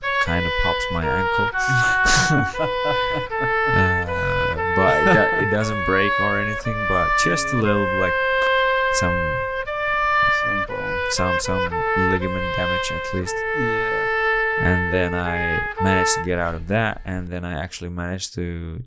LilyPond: \new Staff \with { instrumentName = "oboe" } { \time 4/4 \tempo 4 = 118 cis''8 b'4. ais'4 fis'4~ | fis'4 b'4. a'4. | b'4 a'2 cis''4~ | cis''4 d''2 c''4~ |
c''2. d''4~ | d''4 b'4 c''8 b'8 a'4 | c''2 a'2~ | a'2 gis'4 a'4 | }